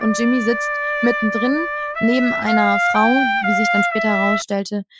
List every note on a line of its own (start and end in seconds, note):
0.00 1.94 D5
1.94 2.44 E5
2.46 2.94 F5
2.94 3.43 G5
3.43 3.91 F5
3.91 4.40 E5